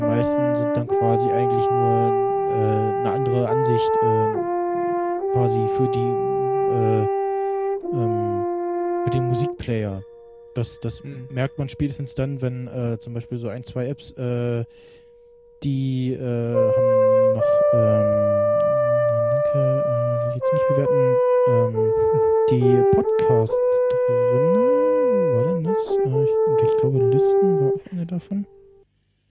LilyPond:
\new Staff \with { instrumentName = "horn" } { \time 4/4 \tempo 4 = 69 d'4 g'2. | a'4 f'4 g'2~ | g'4 f'2 ais'4~ | ais'1~ |
ais'2. c''4 | d''2.~ d''8 c''8 | b'4 a'4 g'8 a'8 b'4~ | b'4. a'16 g'16 a'4 g'4 | }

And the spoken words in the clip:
meisten sind dann quasi eigentlich nur äh, eine andere Ansicht äh, quasi für die äh, ähm, für den Musikplayer. Das, das Hm. merkt man spätestens dann, wenn äh, zum Beispiel so ein, zwei Apps, äh, die äh, haben noch, ähm, nein, danke, äh, will ich jetzt nicht bewerten, ähm, die Podcasts drinne. Wo war denn das? Äh, ich, und ich glaube, Listen war auch eine davon.